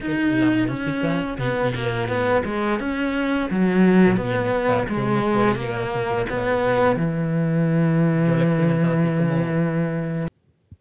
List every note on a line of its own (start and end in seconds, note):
0.00 0.68 D#4
0.68 1.38 C#4
1.38 1.73 B3
1.75 2.08 A#3
2.08 2.43 B3
2.44 2.79 G#3
2.79 3.49 C#4
3.50 4.16 F#3
4.16 4.86 B3
4.88 5.55 G#3
5.55 6.25 A#3
6.29 6.96 B3
6.96 10.27 E3